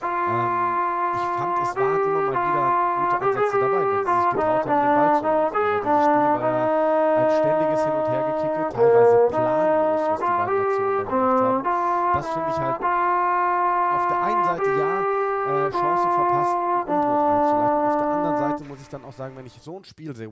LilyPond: \new Staff \with { instrumentName = "trombone" } { \time 4/4 \tempo 4 = 103 f'2. g'4 | f'4. g'16 gis'16 g'4 f'8 dis'8 | d'4 dis'8 gis'8 d'4 dis'4~ | dis'2. ais4 |
dis'4. f'8 g'4 c'4 | f'4 e'4 f'2~ | f'4 g'2 f'4~ | f'4 d'2. | }